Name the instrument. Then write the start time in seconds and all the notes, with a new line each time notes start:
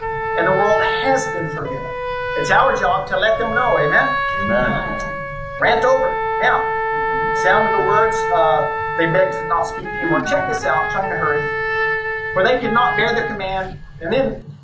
oboe
0.00 A4
1.63 B4
3.23 C#5
5.64 A4
9.83 G#4
10.23 F#4
10.60 G#4
11.01 A4
12.62 G#4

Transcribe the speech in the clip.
and the world has been forgiven. It's our job to let them know. Amen? Amen. Rant over. Now, sound of the words, uh, they begged to not speak anymore. Check this out, I'm trying to hurry. For they could not bear the command, and then